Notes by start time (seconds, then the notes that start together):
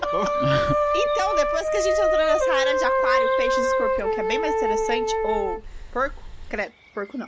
0.00 D5
1.60 D#5
2.40 C5
4.02 A4